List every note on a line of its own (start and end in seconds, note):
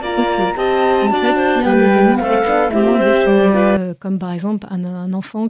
0.00 0.54 A#3
0.00 0.56 F4
0.00 0.55 D5
0.00 0.56 A#5
0.56 1.10 C4
0.56 1.10 G4
0.56 1.11 D#5
0.56 1.64 A5
1.10 1.64 D4
1.10 1.63 F#4
1.10 1.36 D5
1.36 1.63 C5
1.63 2.18 G3
1.63 2.17 G4
1.63 2.18 B4
1.63 2.16 G5
2.16 2.43 A3
2.16 2.45 C4
2.16 2.73 A4
2.16 2.70 F5
2.43 2.70 B3
2.43 2.69 D4
2.69 3.25 C4
2.69 2.83 E4
2.69 2.97 G4
2.69 3.26 E5
2.84 2.98 F4
2.97 3.52 G4
2.97 3.51 C5
3.25 3.77 G3
3.25 3.77 D5
3.52 3.77 F4
3.52 3.77 B4